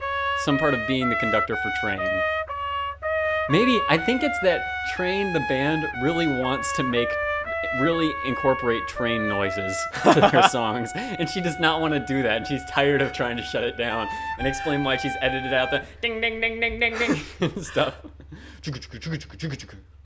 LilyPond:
\new Staff \with { instrumentName = "trumpet" } { \time 4/4 \tempo 4 = 121 cis''4 dis''4 e''4 fis''4 | dis''4 cis''4 dis''4 cis''4 | fis''8 f''8 fis''4 gis''2 | fis''4 cis''4 d''4 e''4 |
cis''2 d''4 e''4 | fis''1~ | fis''1 | a''4 g''2. | }